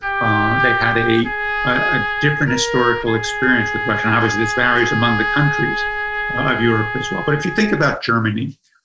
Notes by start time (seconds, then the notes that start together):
0.01 G4
1.24 G#4
2.46 A#4
3.05 G#4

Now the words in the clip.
Uh, they've had a, a, a, different historical experience with Russia. And obviously, this varies among the countries uh, of Europe as well. But if you think about Germany,